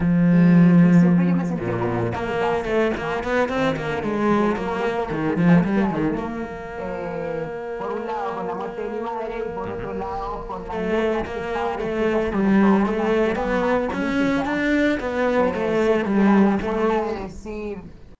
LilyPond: \new Staff \with { instrumentName = "cello" } { \time 4/4 \tempo 4 = 112 f2. ais,4 | ais4 a8 ais8 b8 c'8 ais8 gis8~ | gis8 ais4 dis8 f8 g8 dis8 ais8~ | ais1~ |
ais1 | a4 ais4 a4 g4 | a4 b4 cis'4 d'4 | b4 a4 g4 a4 | }